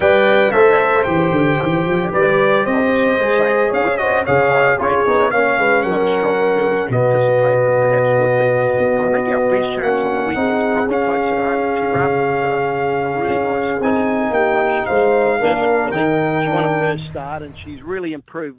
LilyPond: <<
  \new Staff \with { instrumentName = "trumpet" } { \time 4/4 \tempo 4 = 113 g''4 e''4 g''2 | d''4 dis''2 f''8 dis''8 | f''4 cis''4 f''4 fis''4~ | fis''4 dis''2.~ |
dis''2~ dis''8 fis''4.~ | fis''8 f''2.~ f''8~ | f''2 gis''4 g''4 | f''2 g''2 | }
  \new Staff \with { instrumentName = "horn" } { \time 4/4 d''4 c''2. | b'4 c''2 cis''8 c''8 | cis''4 gis'4 cis''8 b'8 ais'4~ | ais'4 fis'2.~ |
fis'2.~ fis'8 gis'8~ | gis'1~ | gis'2. g'4 | c''4 ais'2. | }
  \new Staff \with { instrumentName = "trombone" } { \time 4/4 b'4 a'4 g'2~ | g'2 gis'4. fis'8 | gis'4 f'8 dis'8 cis'2~ | cis'4 b2.~ |
b2~ b8 cis'4 dis'8~ | dis'8 cis'2.~ cis'8~ | cis'2 dis'2~ | dis'4 d'4 dis'4 d'4 | }
  \new Staff \with { instrumentName = "tuba" } { \time 4/4 g4 a4 e8 d8 e8 f8 | g4 c'4 gis4 cis'4 | cis4 cis'8 b8 ais8 gis8 fis4~ | fis4 b,2.~ |
b,8 b2 ais4 c'8~ | c'8 cis'2 cis4.~ | cis4 cis'4 c'4 ais4 | gis4 ais4 dis2 | }
>>